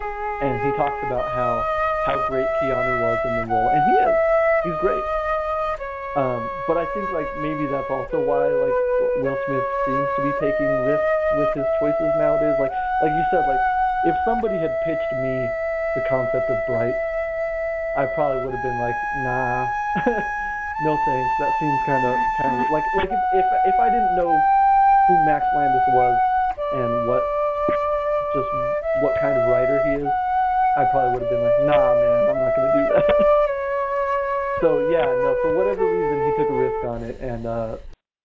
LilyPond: \new Staff \with { instrumentName = "flute" } { \time 4/4 \tempo 4 = 52 gis'4 dis''4 e''4 fis''8 e''8 | dis''4 cis''2 b'4 | cis''4 dis''4 e''4 fis''4~ | fis''8 e''2.~ e''8 |
gis''2 a''2 | fis''4 g''4 fis''4 d''4~ | d''4 e''4 fis''4 d''4 | e''8 d''8 cis''4 b'4 a'4 | }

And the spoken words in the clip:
And he talks about how how great Keanu was in the role, and he is. He's great. Um, but I think like maybe that's also why like Will Smith seems to be taking risks with his choices nowadays. Like like you said, like if somebody had pitched me the concept of Bright, I probably would have been like, nah, no thanks. That seems kind of kind of like like if if if I didn't know who Max Landis was and what just what kind of writer he is, I probably would have been like, nah, man, I'm not gonna do that. so yeah, no, for whatever reason, he took a risk on it, and uh,